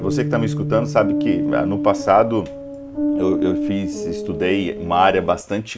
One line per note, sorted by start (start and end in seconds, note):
0.00 0.98 D3
0.98 1.95 D4
1.95 2.94 C#4
2.94 3.93 D4
3.93 5.40 G#3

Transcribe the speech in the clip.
você que está me escutando sabe que ah, no passado eu, eu, fiz, estudei uma área bastante